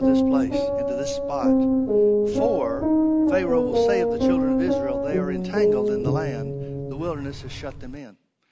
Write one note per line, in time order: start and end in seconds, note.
0.00 0.46 C4
0.50 1.42 C#4
1.42 1.87 C4
1.87 2.33 G#3
2.34 2.80 C#4
2.81 3.26 D#4
3.26 3.48 C#4
3.48 3.71 B3
3.72 4.19 A#3
4.20 4.66 C4
4.67 5.11 C#4
5.11 5.53 F#3
5.53 5.99 G#3
6.05 6.97 C#3